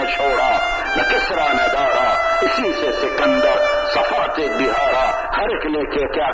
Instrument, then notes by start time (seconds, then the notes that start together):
violin
0.00 F5
0.84 G5
1.34 F5
1.75 E5
2.62 D5
4.40 E5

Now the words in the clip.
نے چھوڑا، نہ کسرا نہ دارا، اسی سے سکندر، صفات بہارا۔ ہر ایک لے کے کیا